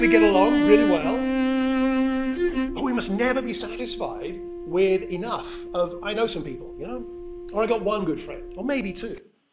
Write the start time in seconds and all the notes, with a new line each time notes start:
0.00 E4
0.32 D4
1.00 C4
2.36 F4
2.53 C4
2.68 F4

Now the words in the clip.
we get along really well. But we must never be satisfied with enough of, I know some people, you know, or I got one good friend, or maybe two.